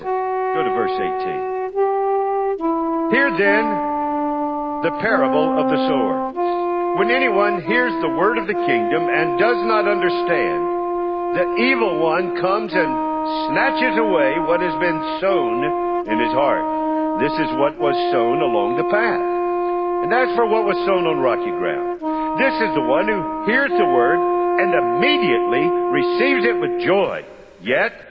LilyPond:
\new Staff \with { instrumentName = "saxophone" } { \time 4/4 \tempo 4 = 71 fis'2 g'4 e'4 | d'2 c'4. f'8~ | f'4 e'4 f'2~ | f'2. dis'4~ |
dis'2 f'4 dis'4~ | dis'4 f'2.~ | f'2 dis'2 | f'1 | }